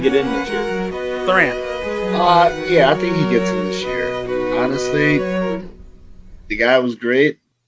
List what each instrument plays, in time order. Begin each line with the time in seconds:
0.00 cello A#3, viola C#4, violin C#5 F#5
0.26 violin B4
0.46 cello G#3, viola F#4, violin A#4
0.69 cello F#3
0.90 cello B3, violin B4 D#5
1.59 cello A#3
1.82 cello G#3, viola G#4
2.02 cello F#3
2.23 cello E3, viola F#4, violin F#5
2.50 cello D#3
2.69 cello E3
2.92 cello F#3, violin A#4 C#5
3.80 cello B2, violin B4 D#5
4.26 viola D#4, violin F#4 B4
4.70 viola F#4, violin B4 D#5
5.16 cello F#3, violin C#5
5.39 violin A#4
5.48 viola E4